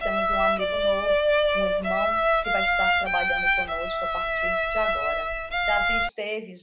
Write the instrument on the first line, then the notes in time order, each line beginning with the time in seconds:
violin
0.00 E5
0.58 D5
1.83 E5
2.44 F5
3.05 G5
3.67 E5
5.50 F5